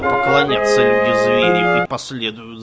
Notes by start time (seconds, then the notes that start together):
0.00 C#4 F4 G#4 F5
0.26 F#4 A#4
0.47 G#3 G#4 C5 D#5
1.41 F3 F5
1.63 D5